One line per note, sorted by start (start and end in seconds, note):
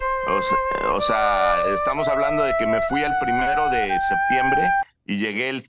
0.00 0.95 C5
0.97 1.94 D5
1.95 2.89 E5
2.89 3.85 F#5
3.88 4.83 G5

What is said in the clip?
O sea, estamos hablando de que me fui el primero de septiembre y llegué el